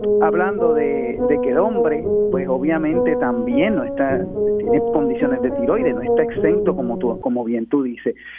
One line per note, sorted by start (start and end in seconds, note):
0.00 0.57 G#3
0.57 1.15 A#3
1.18 1.74 B3
1.74 2.02 A#3
2.04 2.30 G#3
2.30 2.88 F#3
2.92 3.49 B3
3.49 4.07 C#4
4.09 4.34 F#3
4.34 4.63 G#3
4.66 5.19 A#3
5.19 5.48 B3
5.48 5.77 C#4
5.77 6.05 B3
6.05 6.34 A#3
6.36 6.63 G#3
6.63 7.20 F#3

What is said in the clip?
hablando de, que el hombre, pues obviamente también no está, tiene condiciones de tiroides, no está exento como tú, como bien tú dices.